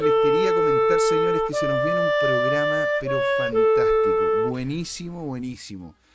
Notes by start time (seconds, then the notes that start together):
0.00 A4
1.51 D5
3.04 C#5
3.52 A4